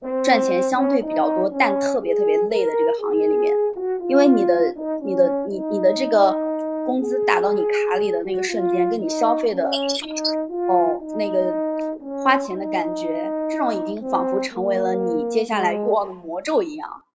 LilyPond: \new Staff \with { instrumentName = "horn" } { \time 4/4 \tempo 4 = 120 c'4. cis'8 dis'4 cis'4 | gis'4 ais'4 gis'4. fis'8 | f'4. dis'8 cis'4 dis'4~ | dis'2 gis'2~ |
gis'8 fis'8 f'4 dis'4 cis'4 | dis'4 f'4 dis'2 | cis'4 dis'2. | c'4 ais2 gis4 | }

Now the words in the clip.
赚钱相对比较多但特别特别累的这个行业里面。因为你的、你的、你、你的这个工资打到你卡里的那个瞬间，跟你消费的哦那个花钱的感觉，这种已经仿佛成为了你接下来欲望的魔咒一样，